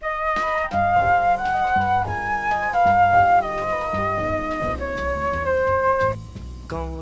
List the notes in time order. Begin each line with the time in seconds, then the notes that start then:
0.01 D#5
0.70 F5
1.36 F#5
2.06 G#5
2.73 F5
3.41 D#5
4.79 C#5
5.45 C5